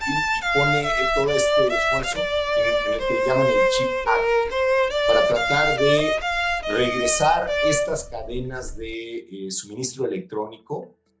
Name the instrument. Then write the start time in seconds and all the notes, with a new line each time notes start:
violin
0.00 A5
0.41 F5
0.82 E5
1.27 D5
1.69 E5
2.03 F5
2.15 D5
2.98 C5
4.05 A#4
4.50 C5
4.90 D5
5.35 F5
5.77 D5
5.99 D#5
6.21 F5
6.62 D#5
7.47 D5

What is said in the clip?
bien, y pone eh, todo este esfuerzo en, el que le llaman el Chip Act para tratar de regresar estas cadenas de suministro electrónico